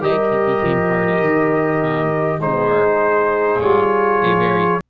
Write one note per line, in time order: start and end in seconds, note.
0.00 0.60 G3
0.00 2.40 G4
0.00 2.40 A#4
0.00 2.41 D#5
0.61 1.20 F3
1.20 2.39 D#3
2.39 3.59 G#3
2.39 3.60 D#4
2.39 4.80 G#4
2.39 3.60 C5
3.60 4.21 G3
3.60 4.81 F4
3.60 4.80 C#5
4.21 4.81 F3